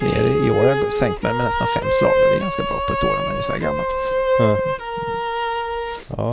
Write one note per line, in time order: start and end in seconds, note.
0.00 1.17 G#4
1.22 1.82 A#4
1.82 2.39 C5
2.39 3.59 C#5
3.61 4.78 C5
4.78 5.98 A#4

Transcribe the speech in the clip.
ner i, år. Jag har sänkt mig med nästan fem slag och det är ganska bra på ett år när man är så här gammal. ja. ja,